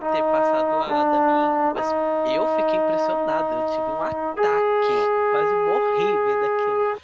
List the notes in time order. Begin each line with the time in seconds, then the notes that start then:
0.00 D#4
0.88 D4
1.76 D#4
4.36 G#4